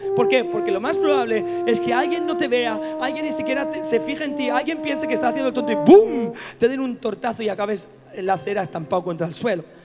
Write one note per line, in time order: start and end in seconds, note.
0.00 0.39 G4
0.39 0.81 F4
0.83 1.25 G4
1.25 2.51 F4
2.51 4.22 D#4
4.24 4.66 D4
4.66 5.51 D#4
5.51 5.94 D4
5.94 6.37 A#3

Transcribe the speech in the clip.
¿Por qué? Porque lo más probable es que alguien no te vea, alguien ni siquiera se fija en ti, alguien piense que está haciendo el tonto y ¡boom! Te den un tortazo y acabes en la acera estampado contra el suelo.